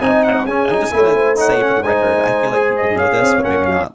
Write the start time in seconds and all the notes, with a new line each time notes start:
0.00 C4 D#4 D#5 G#5
0.23 F#5
0.45 C#4 G#4 G#5
0.70 D#4
0.91 A3 E4 C#5
1.15 C5
1.36 D#4 C#5 F#5
1.59 C#4
1.82 G#3 D#4 C5 G#5
2.53 G#4
2.75 D#5
2.96 C#4 C#5 F5
3.20 C4
3.41 A#3 C#4 F#5
3.64 F#3 F5